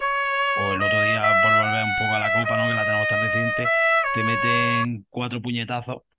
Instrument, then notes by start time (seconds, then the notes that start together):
trumpet
0.00 C#5
0.79 D#5
1.22 E5
1.62 F#5
2.23 E5
2.44 D#5
3.64 E5
4.03 C#5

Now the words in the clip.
O el otro día, por volver un poco a la Copa, ¿no? Que la tenemos tan reciente, te meten cuatro puñetazos